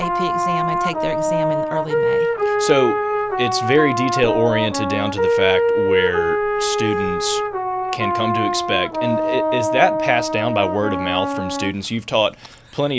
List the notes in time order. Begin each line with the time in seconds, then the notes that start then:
0.00 F4
0.93 D#4
1.89 A#4
2.38 G#4
3.30 F#4
3.76 F4
4.25 D#4
4.70 C#4
5.16 A#4
6.12 G#4
7.53 F#4
7.99 F4
8.92 D#4
10.79 C#4